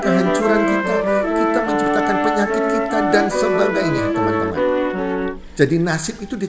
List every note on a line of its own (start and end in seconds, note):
0.00 0.23 C4
0.00 0.41 G4
0.00 0.82 E5
0.23 0.41 B3
0.23 0.44 D4
0.41 0.62 A3
0.41 0.84 E4
0.41 1.03 C5
0.65 0.83 G3
0.83 1.02 F#3
0.83 1.04 A4
0.83 1.24 D5
1.02 1.23 G3
1.02 1.16 G4
1.02 1.22 B4
1.16 1.22 F#4
1.22 1.64 A3
1.22 1.64 E4
1.22 3.28 A4
1.22 1.64 E5
1.64 2.05 D3
1.64 2.46 D4
1.64 2.47 F#5
2.10 2.47 D4
2.46 2.87 A3
2.46 2.88 C#4
2.46 2.89 E5
2.89 3.10 D4
2.89 3.30 D4
2.89 3.29 F#5
3.10 3.30 E4
3.29 3.51 B3
3.29 3.71 F#4
3.29 4.11 B4
3.29 3.70 D5
3.52 3.72 A3
3.71 4.14 G#3
3.71 4.53 E4
3.71 3.92 E5
3.93 4.12 D5
4.12 4.53 A3
4.12 4.55 A4
4.12 4.53 C#5
4.53 4.92 B3
4.53 4.95 D4
4.53 5.38 F#4
4.53 4.96 B4
4.92 5.33 F#3
4.92 5.36 C#4
4.92 5.37 A4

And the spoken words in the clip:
kehancuran kita, kita menciptakan penyakit kita dan sebagainya, teman-teman. Jadi nasib itu di